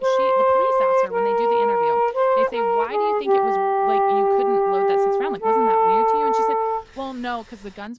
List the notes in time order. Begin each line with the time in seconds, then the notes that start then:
0.00 C5
1.09 A#4
2.13 C5
2.51 A#4
2.88 G#4
3.22 G4
5.39 A4